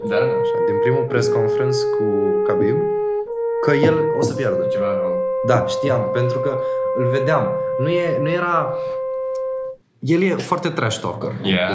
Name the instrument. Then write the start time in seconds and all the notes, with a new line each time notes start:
horn
0.00 A#4
1.08 G#4
3.26 A#4
4.32 C5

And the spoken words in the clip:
Da, da, da. Așa, din primul press conference cu Khabib, că el o să piardă. Ceva wrong. Da, știam, pentru că îl vedeam. Nu, e, nu era... El e foarte trash talker Yeah.